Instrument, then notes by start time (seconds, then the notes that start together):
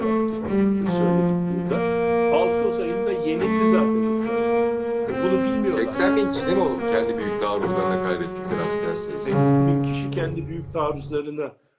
double bass
0.00 A3
0.48 G3
0.87 F3
1.71 A#3
3.42 A3
4.25 A#3
5.10 C4
5.93 C#4
6.38 C4
6.78 A#3
7.19 G#3
7.65 F#3
8.50 G#3
9.33 C#3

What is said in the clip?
yaptık, söyledik burada. Ağustos ayında yenildi zaten Ukrayna. E bunu bilmiyorlar. 80 bin kişi değil mi o kendi büyük taarruzlarına kaybettikleri asker sayısı? 80 bin kişi kendi büyük taarruzlarına